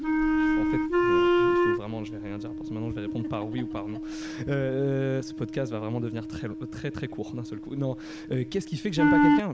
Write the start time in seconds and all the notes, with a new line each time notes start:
0.00 D#4
0.89 F4
1.78 D#4
8.95 D4